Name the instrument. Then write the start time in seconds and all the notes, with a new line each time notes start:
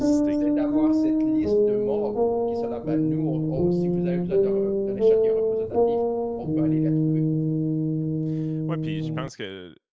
tuba
0.00 D4
0.71 D#4
1.43 G#3
2.15 A#3
2.83 D#3
3.58 F3
4.30 G3
4.98 A3
5.73 A#3
6.43 D#3